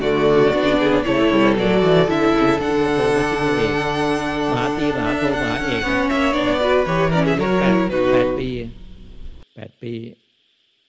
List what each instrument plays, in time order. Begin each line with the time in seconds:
0.00 cello D3, viola A3, violin F#4 D5
0.54 cello B3, viola D4
0.78 violin G#4
1.03 cello A3, viola E4, violin A4 C#5
1.32 cello G3
1.56 cello F#3, viola F#4, violin D5
1.82 cello E3
2.07 cello D3, viola E4, violin E5
2.33 cello C#3
2.59 cello D3, viola D4, violin F#5
4.78 cello D4
5.05 violin E5
5.32 violin F#5
5.59 cello C#4
5.81 cello B3, viola C#4, violin C#5
6.09 cello A#3, violin E5
6.33 cello B3, viola D4, violin D5
6.60 viola F#4, violin B4
6.85 cello E3, viola G4, violin C#5
7.09 viola C#4, violin A#4 D5
7.23 violin G#4 E5
7.38 cello F#3, viola F#4, violin A#4 C#5
7.64 viola E4
7.89 cello B2, viola D#4, violin F#4 B4